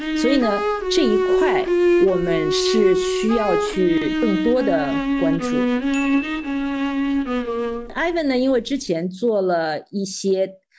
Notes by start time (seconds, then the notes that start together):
0.00 D#4
0.41 G#4
0.81 F#4
1.66 F4
2.07 F#4
3.29 G#4
3.73 D#4
4.56 C#4
5.39 B3
5.80 C#4
6.22 D#4
6.43 C#4
7.25 B3
7.45 A#3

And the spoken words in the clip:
所以呢这一块我们是需要去更多的关注。Ivan 呢，因为之前做了一些